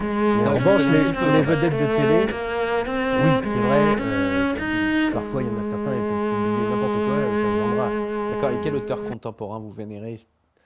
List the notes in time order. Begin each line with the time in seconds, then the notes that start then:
0.00 G#3
0.58 C#4
1.14 C4
1.44 A#3
1.71 A3
2.31 A#3
2.85 C4
3.43 G#3
3.98 C#4
4.58 D#4
5.11 G#3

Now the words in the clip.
mais en revanche, les, peu, les vedettes de télé, oui, c'est vrai. euh, parfois, il y en a certains, ils peuvent publier n'importe quoi, ça se vendra. D'accord, et quel auteur contemporain vous vénérez?